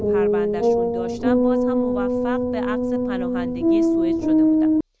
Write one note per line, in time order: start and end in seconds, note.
0.00 0.59 G#3
0.59 1.19 A#3
1.23 3.60 B3
3.60 4.20 E4
4.22 4.81 D#4